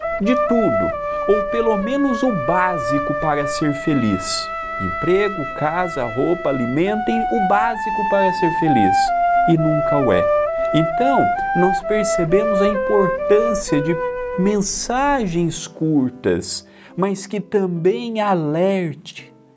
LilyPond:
\new Staff \with { instrumentName = "flute" } { \time 4/4 \tempo 4 = 132 e''8 d''8 e''4 d''2 | cis''4 d''2. | e''1~ | e''2. fis''4~ |
fis''4 a''2 g''4 | f''4 e''4 d''4 e''4 | f''4 g''4 e''4 d''4 | c''4 d''4 b'2 | }